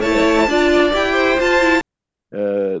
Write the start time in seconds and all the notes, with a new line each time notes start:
0.00 A3 E4 C#5 A5
0.47 D4 F4 D5
0.91 E4 G4 G5
1.12 C5
1.38 F4 A5
1.61 E4